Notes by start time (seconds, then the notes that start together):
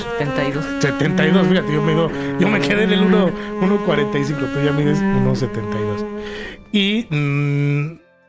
0.00 A#3
0.25 C4
0.54 C#4
1.05 F#3
1.56 G#3
2.11 C#3
2.75 F#3
3.29 G#3
4.30 C#4
4.82 G3
5.39 G#3